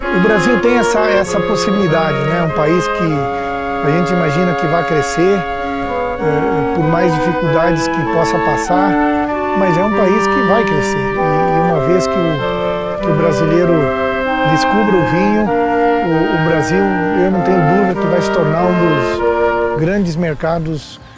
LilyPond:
<<
  \new Staff \with { instrumentName = "flute" } { \time 4/4 \tempo 4 = 97 cis''2. dis''4~ | dis''4 f''2.~ | f''2 fis''2 | gis''4 a''4 fis''4 a''4 |
ais''2 g''4 e''4 | d''2 e''4 g''4 | gis''4 f''4 g''2 | f''4 dis''2 d''4 | }
  \new Staff \with { instrumentName = "oboe" } { \time 4/4 gis'4 ais'8 c''8 cis''2 | c''4 cis''2.~ | cis''2. b'4~ | b'4 cis''4 a'4 d''4~ |
d''2. c''4~ | c''4 b'4 c''2~ | c''4 ais'2. | a'4 ais'4 c''4 ais'4 | }
  \new Staff \with { instrumentName = "clarinet" } { \time 4/4 f'4. fis'8 gis'4 ais'4 | gis'1~ | gis'2 cis'4 dis'4 | e'2 d'4 fis'4 |
g'1 | a'4 g'2 dis'4~ | dis'4 d'4 dis'4 d'4 | c'4 g'4 f'2 | }
  \new Staff \with { instrumentName = "bassoon" } { \time 4/4 cis'8 c'8 ais4 f4 fis4 | gis4 cis2.~ | cis4 cis'8 b8 ais4 b4 | e4 a4 d'2 |
g2 b4 c'4 | f4 g4 c'2 | f4 ais4 dis2 | f4 g4 a4 ais4 | }
>>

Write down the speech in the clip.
O Brasil tem essa, essa possibilidade, né? Um país que a gente imagina que vai crescer, é, por mais dificuldades que possa passar, mas é um país que vai crescer. E, e uma vez que o, que o brasileiro descubra o vinho, o, o, Brasil, eu não tenho dúvida que vai se tornar um dos grandes mercados